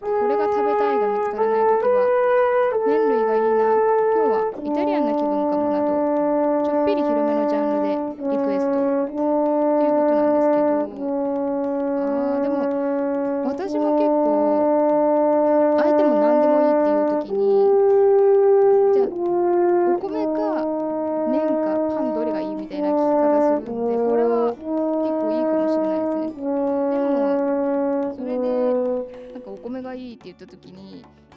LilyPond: \new Staff \with { instrumentName = "horn" } { \time 4/4 \tempo 4 = 66 gis'4. a'8 b'4 a'4~ | a'4 d'2.~ | d'4 cis'4 d'2 | cis'2. d'4~ |
d'2. g'4~ | g'4 f'4 dis'2~ | dis'4 d'4 ais4 dis'4~ | dis'4 cis'2 b4 | }